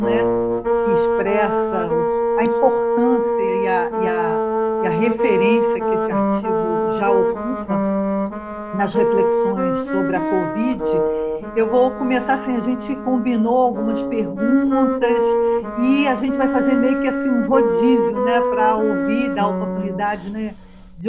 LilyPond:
\new Staff \with { instrumentName = "bassoon" } { \time 4/4 \tempo 4 = 96 ais,4 ais4 a4 ais4~ | ais2~ ais16 a4.~ a16~ | a16 ais4 a8 g8 a4 ais8 gis16~ | gis16 g4 gis4 ais4 c'8 cis'16~ |
cis'16 dis'4 dis4 gis4.~ gis16~ | gis2 cis4 cis'8 c'8 | ais4 gis4 cis'2 | ais4 b4 cis'4 fis4 | }